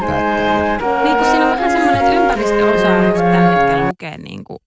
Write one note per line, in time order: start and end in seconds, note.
0.00 0.79 G#3
0.00 0.79 D#4
0.00 0.79 C5
0.00 0.80 G#5
0.79 1.19 A#3
0.79 1.17 C#4
0.79 1.58 A#4
0.79 1.57 F#5
1.17 1.58 C4
1.17 1.56 D#4
1.57 2.34 C#4
1.57 1.97 F4
1.57 1.97 G#4
1.57 2.36 F5
1.97 2.34 F#4
1.97 2.37 A#4
2.34 2.73 G#3
2.34 3.91 G#4
2.34 3.13 C5
2.34 3.17 D#5
2.76 3.15 F#3
3.13 3.55 F3
3.13 3.91 C#5
3.13 3.76 F5
3.55 3.91 C#3
3.76 3.91 F#5